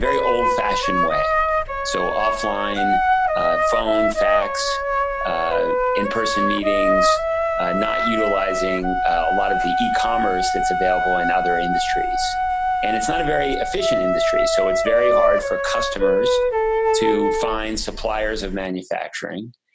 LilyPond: \new Staff \with { instrumentName = "flute" } { \time 4/4 \tempo 4 = 109 b'4. cis''8 dis''4 cis''4~ | cis''4 fis''4 dis''4 e''8 dis''8 | cis''2 b'4 cis''4 | dis''4 e''2. |
fis''1~ | fis''1~ | fis''4 e''2 d''4 | cis''4 b'4 a'2 | }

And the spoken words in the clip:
very old fashioned way. So, offline, uh, phone, fax, uh, in person meetings, uh, not utilizing uh, a lot of the e commerce that's available in other industries. And it's not a very efficient industry. So it's very hard for customers to find suppliers of manufacturing.